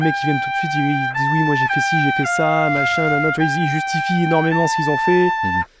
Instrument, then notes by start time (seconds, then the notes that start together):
trumpet
0.00 G5
1.14 A5
1.69 G5
2.24 F5
3.39 G5
4.51 A5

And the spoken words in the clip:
mecs qui viennent tout de suite, ils, ils disent oui, moi j'ai fait ci, j'ai fait ça, machin, tu vois, ils, ils justifient énormément ce qu'ils ont fait. Mhm.